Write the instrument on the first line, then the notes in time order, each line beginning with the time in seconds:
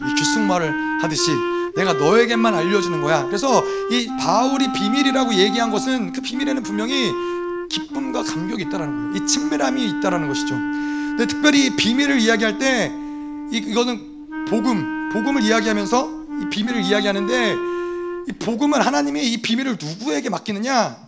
clarinet
0.00 D4
0.59 D#4
1.14 F4
1.72 G4
2.29 F4
3.46 G4
4.02 C4
6.31 D4
6.59 D#4
6.87 F4
7.68 D#4
7.89 D4
8.00 D#4
8.58 D4
14.28 D#4
16.25 D4
16.61 C4
17.13 F4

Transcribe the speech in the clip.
이 귓속말을 하듯이 내가 너에게만 알려주는 거야. 그래서 이 바울이 비밀이라고 얘기한 것은 그 비밀에는 분명히 기쁨과 감격이 있다라는 거예요. 이 친밀함이 있다라는 것이죠. 근데 특별히 비밀을 이야기할 때 이거는 복음, 복음을 이야기하면서 이 비밀을 이야기하는데 이 복음은 하나님이 이 비밀을 누구에게 맡기느냐?